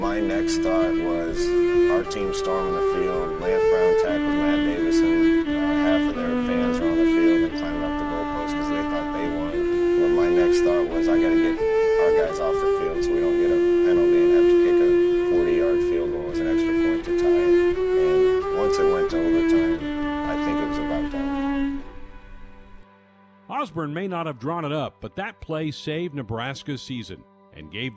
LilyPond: \new Staff \with { instrumentName = "viola" } { \time 4/4 \tempo 4 = 88 e'2 f'4 g'4~ | g'4 a'4 d'4 e'4 | d'4 b4 e'4 d'4~ | d'2 f'2 |
e'4 a'4 g'4 f'4~ | f'1 | e'4 f'4 fis'4 g'4 | e'4 d'2 cis'4 | }